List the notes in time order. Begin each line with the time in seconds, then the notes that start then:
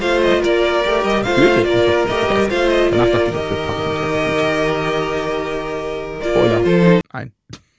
0.00 A3 F4 C5 F5
0.22 D#5
0.41 A#3 A#4 D5
0.84 A3 G4
1.03 G3 D#5
1.22 A3 F4 C5 F5
1.64 A#3 A#4 D5
2.06 A3 G4 D#5
2.28 G3
2.49 A3 F4 C5 F5
2.69 D#5
2.91 A#3 A#4 D5
3.30 D#3 G4 D#5
6.21 A#3 F4 D5
6.64 F3 A4 C5
6.82 D#4